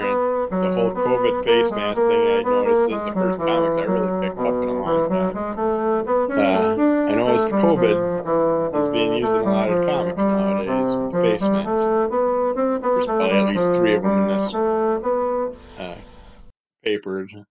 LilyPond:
\new Staff \with { instrumentName = "bassoon" } { \time 4/4 \tempo 4 = 124 b4 fis4 b4 ais8 gis8 | ais4 b8 ais8 gis8 fis8 e4 | fis4 b,4 e8 fis8 gis8 a8~ | a8 b8 cis'8 a8 d'4 a8 g8 |
f4 e4 d4 a8 g8 | f4 g4 c4 f8 g8 | a4 b4 c'8 b8 a8 g8 | f4 g4 a4 b4 | }